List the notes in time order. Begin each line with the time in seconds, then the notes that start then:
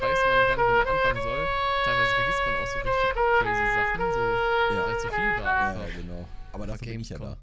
0.00 C5
0.57 A#4
0.85 C5
1.14 C#5
2.85 C5
3.15 A#4
3.44 G#4
3.98 A#4
5.11 G#4
5.44 F#4